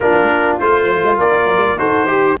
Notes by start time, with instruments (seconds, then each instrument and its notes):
0.00 tuba A#3, trombone D4, horn F4, trumpet A#4
0.59 tuba A3, trombone F4, trumpet C5
1.17 tuba A#3, horn A#4, trumpet D5
1.77 tuba D#4, trombone F#4, horn A4, trumpet C5
2.07 trombone G4, horn G4